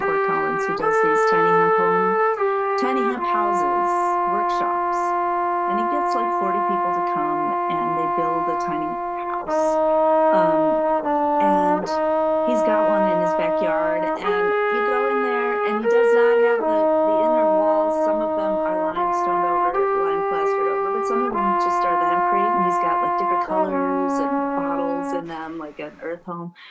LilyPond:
\new Staff \with { instrumentName = "trombone" } { \time 4/4 \tempo 4 = 76 g'4 a'2 g'4 | f'1~ | f'1 | dis'2 d'4 dis'4~ |
dis'2 gis'2 | ais'4 dis'2. | f'4 g'2 f'4~ | f'4.~ f'16 dis'16 cis'2 | }